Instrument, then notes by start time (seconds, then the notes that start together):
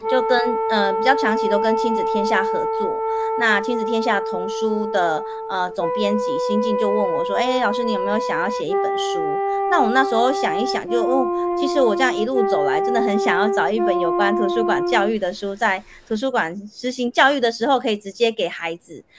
saxophone
0.00 A4
5.77 B4
8.64 G4
10.82 F4
12.28 G4
13.71 F4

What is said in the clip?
就跟呃比较长期都跟亲子天下合作，那亲子天下童书的呃总编辑新进就问我说：“哎，老师你有没有想要写一本书？”那我那时候想一想就，就哦，其实我这样一路走来，真的很想要找一本有关图书馆教育的书，在图书馆实行教育的时候可以直接给孩子，